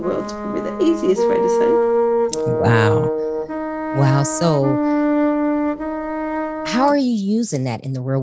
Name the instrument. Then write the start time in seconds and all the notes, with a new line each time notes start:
bassoon
0.00 G#3
1.15 A#3
2.30 D#3
3.47 D#4
4.61 D4
5.77 D#4